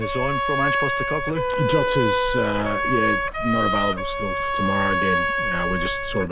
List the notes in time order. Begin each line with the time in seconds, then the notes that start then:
0.00 C#5
1.34 B4
2.64 C#5
3.33 D#5
3.96 C#5